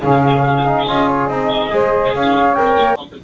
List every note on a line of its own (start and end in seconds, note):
0.00 0.87 C#3
0.00 0.64 C#4
0.00 1.70 G#4
0.00 0.86 F5
0.64 0.85 D#4
0.87 1.28 C#4
0.87 1.29 F4
0.87 1.08 D#5
1.08 1.27 C#5
1.27 1.70 C4
1.27 1.70 D#4
1.27 2.13 D#5
1.70 2.14 G#3
1.70 2.55 G#4
1.70 2.14 C5
2.14 2.56 C#4
2.14 2.96 C#5
2.14 2.54 F5
2.54 2.77 C4
2.54 2.96 A#4
2.54 2.96 G5
2.78 2.96 A#3